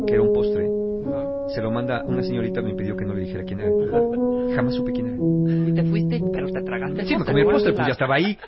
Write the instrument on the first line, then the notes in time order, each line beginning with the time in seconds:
tuba
0.00 G#3
1.04 C#4
2.06 F#3
3.61 G#3
3.91 A#3
4.15 B3
5.18 E3
6.19 F#3
7.27 G#3